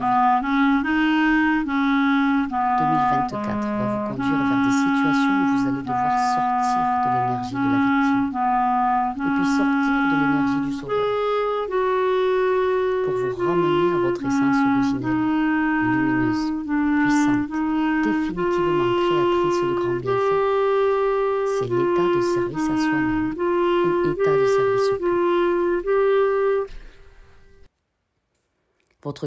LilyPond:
\new Staff \with { instrumentName = "clarinet" } { \time 4/4 \tempo 4 = 72 b8 cis'8 dis'4 cis'4 b4 | gis4 cis'2 b4~ | b4 cis'4 b4 cis'4~ | cis'4 gis'4 fis'2 |
f'4 cis'4 dis'2 | d'4 dis'4 f'2 | g'2 f'4 dis'4 | f'4 g'4 f'4 g'4 | }